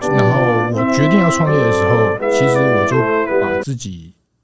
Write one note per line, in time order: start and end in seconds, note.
0.00 0.73 B3
0.00 0.71 D4
0.00 0.34 G4
0.00 0.73 D5
0.34 0.70 F4
0.71 2.18 C4
0.71 1.46 C4
0.71 1.45 E4
0.71 1.45 E5
1.45 2.18 F#3
1.45 2.18 A4
1.45 2.18 D5
2.18 2.91 G#3
2.18 2.91 B3
2.18 3.63 E4
2.18 2.54 E5
2.54 2.91 D5
2.91 3.27 A3
2.91 3.28 A3
2.91 3.26 C5
3.26 3.63 G3
3.26 3.63 B3
3.26 3.63 B4